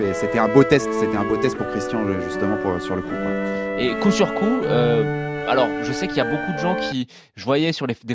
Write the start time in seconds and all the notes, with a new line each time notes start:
0.00 G#3 E4 B4 E5
0.76 A3 A4 C#5
1.18 G4
1.54 B3 D4 F#4 D5
2.31 F#3
3.08 G3 B4 E5
3.86 A3 C#4 A4
4.61 D3 D4 F#5
5.41 D4
6.17 A#3 A#4 G5
6.54 A3 C5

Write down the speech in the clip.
Et c'était un beau test, c'était un beau test pour Christian justement pour, sur le coup, quoi. Et coup sur coup. Euh, alors, je sais qu'il y a beaucoup de gens qui, je voyais sur les, des